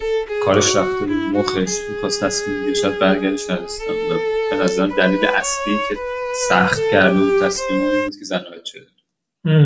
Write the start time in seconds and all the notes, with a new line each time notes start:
0.00 A4
0.28 G#4
0.54 F#4
1.08 E4
1.34 F#4
1.65 G#4
3.78 A4
4.89 B4
5.40 C#5
5.94 B4
6.75 A4
7.01 G4
7.56 C5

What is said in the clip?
کارش رفته رو مخش. می‌خواست تصمیم بگیره شاید برگرد شهرستان. و به نظرم دلیل اصلی که سخت کرده بود تصمیم این بود که زن بچه